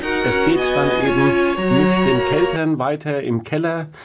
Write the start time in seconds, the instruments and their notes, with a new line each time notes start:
0.00 cello D#4, viola F#4, violin A#4 F#5
0.27 cello C#4
0.53 cello B3, violin D#5 G#5
1.04 cello C#4, viola F4, violin C#5
1.57 cello F#3, viola F#4, violin A#5
2.09 cello A#3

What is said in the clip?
es geht dann eben mit dem Keltern weiter im Keller